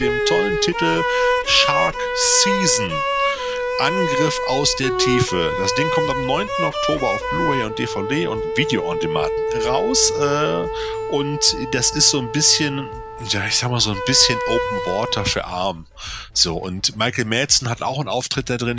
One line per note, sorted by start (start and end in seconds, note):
0.00 0.70 G#4
0.72 0.96 A#4
0.96 1.44 B4
1.44 1.92 C#5
1.92 2.88 B4
2.89 3.36 C#5
3.36 4.80 B4
4.82 5.27 F#4
5.27 6.47 B4
6.47 6.71 C#5
6.72 6.96 D5
6.98 7.21 C#5
7.21 7.67 B4
7.67 13.91 A4
13.92 15.36 B4